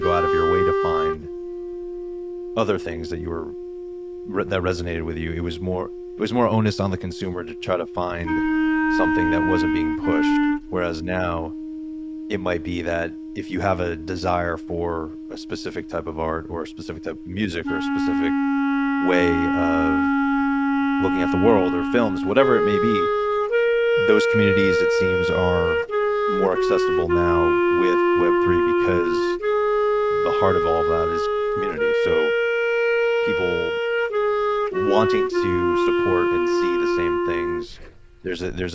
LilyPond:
\new Staff \with { instrumentName = "clarinet" } { \time 4/4 \tempo 4 = 51 g'4 f'2.~ | f'2. dis'4~ | dis'8 d'8 dis'2.~ | dis'2. cis'4~ |
cis'2. gis'4 | ais'2 gis'8 fis'8 f'4~ | f'4 gis'2 ais'4~ | ais'4 gis'8 fis'8 f'2 | }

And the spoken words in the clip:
go out of your way to find other things that you were re- that mm-hmm. resonated with you. It was more it was more onus on the consumer to try to find something that wasn't being pushed whereas now it might be that if you have a desire for a specific type of art or a specific type of music or a specific way of looking at the world or films whatever it may be those communities it seems are more accessible now with web3 because the heart of all of that is community. So people wanting to support and see the same things there's a there's